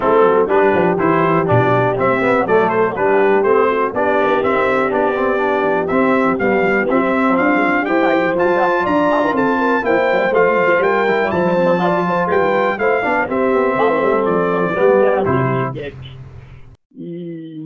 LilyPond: <<
  \new Staff \with { instrumentName = "trumpet" } { \time 4/4 \tempo 4 = 122 a'4 b'4 c''4 d''4 | e''4 d''8 c''8 b'4 c''4 | d''4 e''4 d''2 | e''4 f''4 e''4 f''4 |
g''4 a''4 ais''4 a''4 | g''4 f''4 g''4 a''4~ | a''4 g''4 f''4 e''4~ | e''4 d''2 c''4 | }
  \new Staff \with { instrumentName = "horn" } { \time 4/4 e'8 fis'8 g'2.~ | g'4 a'4 g'4. fis'8 | g'1~ | g'2. f'4 |
c''2 d''4 a'8 ais'8 | c''2 ais'4 c''4 | d''8 c''8 b'4 c''8 d''8 g'4 | a'2 g'2 | }
  \new Staff \with { instrumentName = "trombone" } { \time 4/4 c'4 d'4 e'4 d'4 | c'8 b8 a4 d'4 c'4 | d'4 c'4 d'8 c'8 d'4 | c'4 g4 c'2 |
g'4 f'2. | e'4 f'4. e'4 c'8 | f'2 e'8 d'8 c'4~ | c'2 b4 e'4 | }
  \new Staff \with { instrumentName = "tuba" } { \time 4/4 a4 g8 f8 e4 b,4 | c'4 fis4 g4 a4 | b4 c'4 b2 | c'4 b4 c'4 d'4 |
e'4 f'4 d'4 c'4 | ais4 a4 g4 f4~ | f4 g4 a8 b8 c'8 b8 | a8 g8 f4 g4 c4 | }
>>